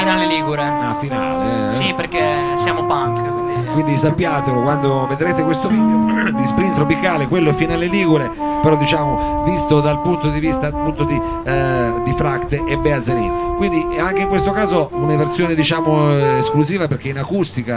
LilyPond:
\new Staff \with { instrumentName = "saxophone" } { \time 4/4 \tempo 4 = 115 dis'4 d'4 c'2 | f'2. dis'4 | cis'2 c'4 dis'4 | cis'2 fis'4 e'4 |
d'1 | c'8 d'8 e'4 f'2 | e'4 f'2 g'4~ | g'8 f'4 e'16 d'16 e'4 a'4 | }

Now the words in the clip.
finale Ligure. Ah, finale, eh? Sì, perché siamo punk, quindi Quindi sappiatelo quando vedrete questo video di sprint tropicale, quello è finale Ligure, però diciamo visto dal punto di vista appunto di, eh, di Fracte e Bea Zanin. Quindi anche in questo caso una versione diciamo eh, esclusiva perché in acustica